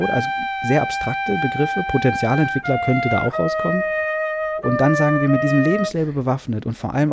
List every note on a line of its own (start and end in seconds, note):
0.00 2.63 G5
2.63 3.29 F5
3.32 4.62 D#5
4.62 5.27 D5
5.27 5.93 D#5